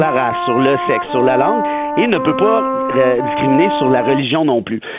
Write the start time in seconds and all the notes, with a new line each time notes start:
0.00 F4
1.06 D4
2.12 C4
3.16 D4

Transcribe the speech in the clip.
la race, sur le sexe, sur la langue, et ne peut pas euh, discriminer sur la religion non plus.